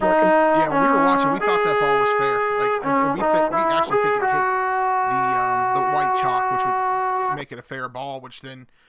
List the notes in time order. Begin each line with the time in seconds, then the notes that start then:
0.00 D#4
0.70 C#4
1.40 G#4
2.82 C#4
3.20 D#4
3.51 E4
3.90 G#4
4.21 F#4